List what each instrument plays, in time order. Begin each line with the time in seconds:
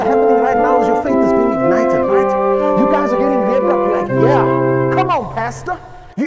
0.00 tuba A3, saxophone C4, horn A4, flute F5
0.52 tuba B3, saxophone D4
1.04 tuba C4, saxophone E4, horn G4, flute E5
1.53 saxophone F4, horn C5
2.02 tuba G3, saxophone G4, flute D5
2.56 saxophone D4
3.05 saxophone G4, horn B4
3.57 saxophone F4
4.07 tuba C3, saxophone E4, horn G4, flute C5